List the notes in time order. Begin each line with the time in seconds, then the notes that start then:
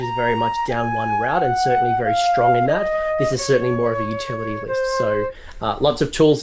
0.00 A#5
0.68 G#5
1.35 F#5
2.02 F5
2.67 D#5
3.37 C#5
4.67 C5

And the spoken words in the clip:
is very much down one route and certainly very strong in that. This is certainly more of a utility list. So, uh, lots of tools